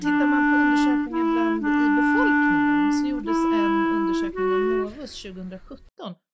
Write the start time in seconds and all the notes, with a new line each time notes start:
0.00 D4
1.09 E4
1.60 D4
3.23 E4
4.32 F#4